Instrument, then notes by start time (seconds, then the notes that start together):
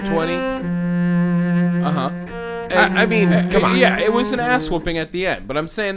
cello
0.00 G3
0.19 C4
0.61 F3
2.28 A#3
2.72 G#3
2.89 F#3
3.08 F3
3.55 F#3
3.95 G#3
4.38 D#3